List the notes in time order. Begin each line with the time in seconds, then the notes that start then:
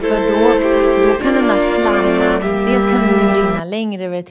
0.00 A3 E4 A4 C5
0.62 G4
1.18 A#3 D4 F4 D5
1.80 A3 C4
2.41 G3 A#3 G4 E5